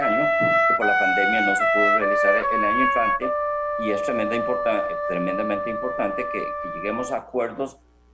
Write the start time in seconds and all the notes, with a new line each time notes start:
0.00 E5
0.80 F#5
1.59 E5
2.00 D5
2.42 C#5
3.20 D5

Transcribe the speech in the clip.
año, que por la pandemia no se pudo realizar el año entrante, y es tremenda tremendamente importante que, lleguemos a acuerdos